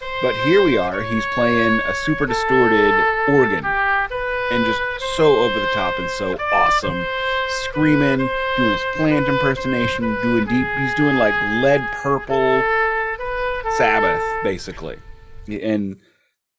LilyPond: \new Staff \with { instrumentName = "oboe" } { \time 4/4 \tempo 4 = 132 c''2 cis''2~ | cis''4 a'2. | g'4 b'2 c''4~ | c''2 d''4 c''4~ |
c''4 b'4 c''2 | b'4 c''4 b'4 gis'4~ | gis'2. a'4~ | a'4 b'4 a'2 | }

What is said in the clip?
But here we are, he's playing a super distorted organ and just so over the top and so awesome. Screaming, doing his plant impersonation, doing deep, he's doing like lead purple Sabbath, basically. And